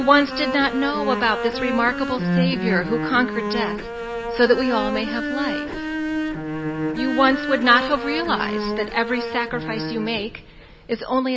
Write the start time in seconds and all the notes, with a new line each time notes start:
0.00 C#4
0.28 C4
0.62 A#3
0.93 G#3
1.23 A#3
1.52 C4
1.88 C#4
2.18 F3
2.54 F#3
2.82 D#3
3.15 G#3
3.80 A#3
4.42 C4
5.03 D4
5.73 D#4
6.34 D#3
6.95 D#4
7.30 D4
7.62 C4
7.91 A#3
8.26 G#3
8.88 A#3
9.51 D#3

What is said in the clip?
once did not know about this remarkable Savior who conquered death so that we all may have life. You once would not have realized that every sacrifice you make is only